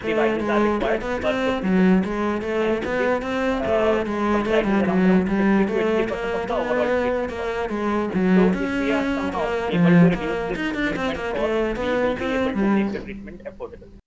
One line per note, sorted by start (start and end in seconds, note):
0.02 0.40 A3
0.40 0.80 G#3
0.83 1.01 A3
1.01 1.21 B3
1.22 1.62 C4
1.62 2.03 F#3
2.04 2.41 G#3
2.41 2.82 A3
2.85 3.22 B3
3.22 3.62 C4
3.66 4.05 A3
4.05 4.45 G#3
4.45 4.64 A3
4.64 4.84 G3
4.86 5.26 F#3
5.27 5.68 G3
5.68 6.08 A3
6.09 6.48 A#3
6.48 7.29 B3
7.29 7.69 A#3
7.69 8.09 G#3
8.14 8.53 F#3
8.53 9.32 C#4
9.32 9.72 A#3
9.72 10.13 F3
10.14 10.54 A#3
10.55 10.74 D#4
10.74 10.94 D4
10.96 11.15 C4
11.15 11.35 A#3
11.37 11.75 A3
11.75 12.16 B3
12.19 12.54 C4
12.54 12.94 G3